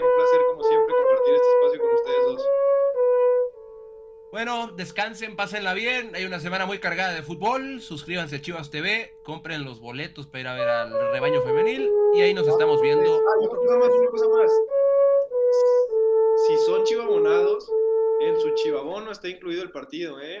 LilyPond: \new Staff \with { instrumentName = "horn" } { \time 4/4 \tempo 4 = 102 b'4 a'8 b'16 c''16 b'4 ais'8 b'8 | cis''4 b'4 a'2~ | a'1~ | a'1~ |
a'2 d''8 cis''8 b'8 a'8 | gis'4 a'2 b'4 | a'4 cis''4 b'4 a'4~ | a'4 gis'4 a'2 | }